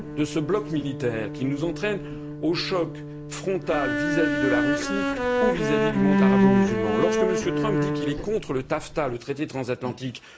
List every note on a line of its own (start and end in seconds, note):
0.00 3.70 D3
3.70 4.81 D4
4.82 5.16 C#4
5.16 5.54 B3
5.58 5.93 A3
5.93 6.67 G3
6.67 7.41 A3
7.43 8.17 D3